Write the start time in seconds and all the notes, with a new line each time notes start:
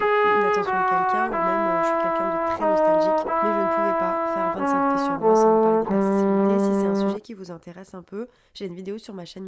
0.00 G#4
0.65 F#4
1.32 E4
2.59 D#4
3.27 E4
4.57 C#4
5.19 A3
5.88 G3